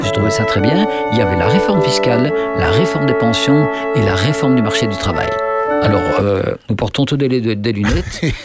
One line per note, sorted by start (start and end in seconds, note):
0.00 0.57 C#4
0.00 0.57 E4
0.00 1.14 A4
0.00 0.57 E5
0.57 2.27 D4
0.57 0.83 D4
0.57 1.70 F#5
0.83 1.12 C#4
1.14 1.41 B3
1.14 2.26 B4
1.41 1.70 A3
1.73 2.27 G3
1.73 5.69 E5
2.26 5.66 A3
2.26 5.10 C#4
2.26 5.09 A4
5.12 6.21 A4
5.12 5.65 C#5
5.65 6.21 D4
5.65 5.94 D5
5.65 6.21 F#5
5.98 6.21 C#5